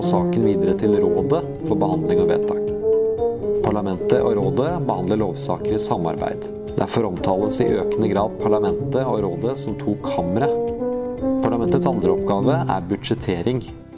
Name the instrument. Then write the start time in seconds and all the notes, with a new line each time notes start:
tuba
0.01 F3
0.40 G3
0.82 G#3
1.21 C#3
1.60 D#3
2.01 G#3
2.81 A3
3.17 A#3
3.41 G#3
3.60 F#3
3.99 G#3
4.39 C#3
5.59 G#3
7.19 C#4
7.40 C4
7.59 A#3
7.78 G#3
8.00 F#3
8.38 G#3
8.79 C#3
10.04 C#4
10.40 A#3
10.79 B3
11.21 C4
11.61 F3
12.01 G3
12.38 C3